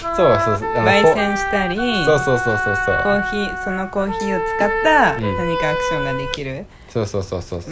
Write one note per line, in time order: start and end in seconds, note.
0.00 0.58 E4
0.61 1.16 A4
1.16 1.74 G4
1.76 4.06 F#4
4.06 5.21 A4
5.21 6.37 B4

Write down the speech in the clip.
そうそうそうあのこ焙煎したりそうそうそうそうそう。コーヒーそのコーヒーを使ったうん。何かアクションができるそうそうそうそうそう。